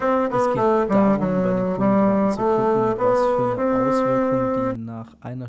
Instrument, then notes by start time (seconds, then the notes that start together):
bassoon
0.00 C4
0.30 B3
0.56 A3
0.89 G3
1.19 F#3
1.78 G3
2.36 A3
2.97 B3
3.56 C4